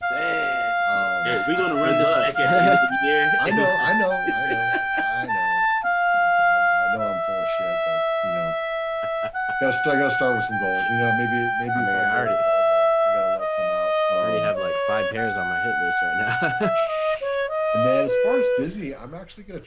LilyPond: \new Staff \with { instrumentName = "clarinet" } { \time 4/4 \tempo 4 = 103 f''2. e''4 | f''4 g''4 a''4 g''4~ | g''4 a''4 f''2 | e''1 |
fis''2 g''2 | fis''4 e''2 dis''4~ | dis''4 cis''4 fis''2~ | fis''8 e''8 dis''8 cis''8 dis''4 b'4 | }